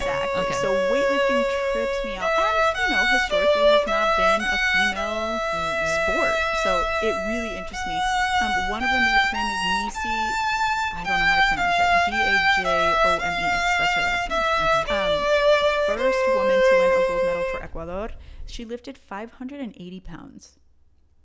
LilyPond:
\new Staff \with { instrumentName = "violin" } { \time 4/4 \tempo 4 = 109 cis''1 | e''4 fis''4 d''4 e''4 | fis''4 e''2.~ | e''2 fis''2 |
g''4 ais''4 a''2 | g''4 f''4 g''4 e''4 | f''2 e''4 d''4~ | d''4 c''2. | }